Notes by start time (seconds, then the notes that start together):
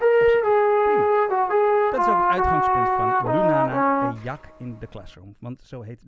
0.00 A#4
0.43 G#4
1.29 F#4
1.50 G#4
1.96 F4
2.37 F#4
3.26 D#4
3.70 C#4